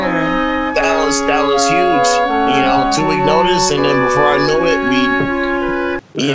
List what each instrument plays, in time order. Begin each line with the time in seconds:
0.00 bassoon C4, clarinet D#4, oboe D#5, flute G#5
0.73 bassoon C#4, clarinet G#4, oboe C#5
1.52 flute F5
1.91 bassoon B3
2.24 bassoon A3, clarinet C#4, flute F#5
2.62 bassoon G#3
2.96 bassoon F#3, clarinet F#4, flute A5
3.74 bassoon B3, oboe D5, flute G#5
4.49 bassoon C#4, oboe C#5
5.26 clarinet F4
5.60 oboe B4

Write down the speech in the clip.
Yeah. that was that was huge. You know, two week notice, and then before I knew it, we, you